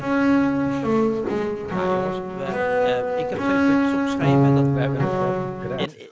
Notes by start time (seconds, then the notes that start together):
0.00 C#4
0.83 A3
1.28 G#3
1.71 F#3
2.52 B3
3.38 C#4
4.21 C#3
5.00 F#3